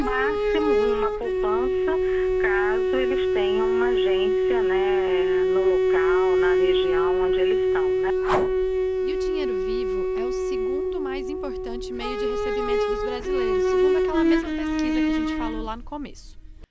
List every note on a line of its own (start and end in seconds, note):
0.00 1.20 G#4
1.23 12.00 F#4
12.00 13.20 G#4
13.24 14.13 F#4
14.13 14.43 E4
14.44 15.64 D#4